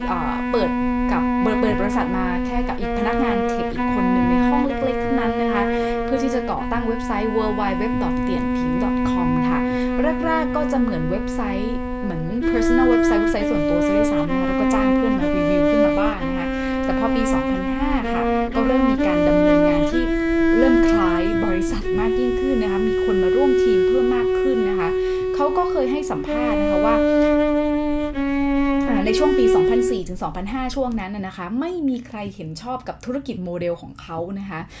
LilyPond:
\new Staff \with { instrumentName = "viola" } { \time 4/4 \tempo 4 = 64 b2. ais4 | b4 ais2 b4~ | b1~ | b4~ b16 e'4 d'4 c'8.~ |
c'16 d'4 c'2 ais8 c'16~ | c'16 d'4 e'2 fis'8.~ | fis'1 | d'2 cis'4 fis'4 | }